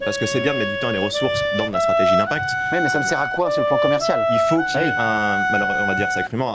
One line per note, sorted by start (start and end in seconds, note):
0.00 1.13 C#5
1.13 1.70 D5
1.72 2.26 E5
2.26 3.40 F#5
3.43 3.99 D5
3.99 4.57 E5
4.57 6.27 F#5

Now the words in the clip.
Parce que c'est bien de mettre du temps et des ressources dans la stratégie d'impact. Oui, mais ça me sert à quoi sur le plan commercial? Il faut qu'il y ait un, alors, on va dire ça crûment,